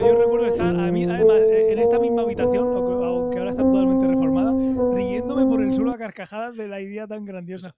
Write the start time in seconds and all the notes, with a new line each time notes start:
0.00 A#3
0.59 F3
1.17 A3
1.76 A#3
2.38 B3
3.58 C4
4.76 B3
5.34 C4